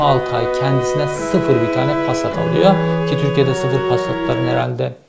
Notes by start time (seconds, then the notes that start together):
0.00 B3 F#4 B4 D#5
1.17 G#3 E4 E5
2.33 E3 G#4 C#5
3.46 F#3 F#4 A#4
4.06 E4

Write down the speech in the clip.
Altay kendisine sıfır bir tane pasat alıyor. Ki Türkiye'de sıfır pasatların herhalde